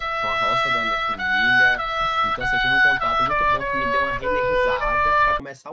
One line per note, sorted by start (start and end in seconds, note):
0.00 1.17 E5
1.18 1.78 F#5
1.78 2.38 E5
2.40 3.00 F#5
3.00 3.29 E5
3.29 3.59 D5
3.59 4.19 C#5
4.22 4.80 B4
4.80 5.40 D5